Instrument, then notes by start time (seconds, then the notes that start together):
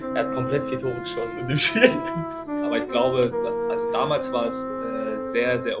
bassoon
0.00 C4
0.81 F4
1.65 E4
2.46 D4
2.87 C4
3.30 A#3
4.13 C4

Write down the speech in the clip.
Er hat komplett vier Tore geschossen in dem Spiel. Aber ich glaube, dass, also damals war es äh, sehr, sehr